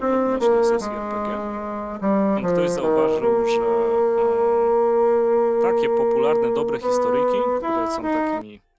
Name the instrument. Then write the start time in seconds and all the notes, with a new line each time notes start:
bassoon
0.00 C4
0.39 A#3
0.80 G#3
2.00 G3
2.41 F3
2.80 D#3
3.20 A#3
6.80 B3
7.61 E4
8.01 D#4